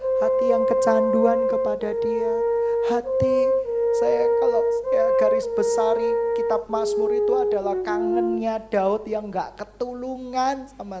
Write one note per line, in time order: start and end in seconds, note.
0.00 1.79 C5
1.79 3.01 A#4
3.04 3.64 C5
3.64 4.83 A#4
4.83 5.42 C5
5.42 6.63 A#4
6.69 7.60 G#4
7.61 7.84 F#4
7.84 8.44 F4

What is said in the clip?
Hati yang kecanduan kepada dia. Hati saya kalau saya garis besari kitab Mazmur itu adalah kangennya Daud yang gak ketulungan sama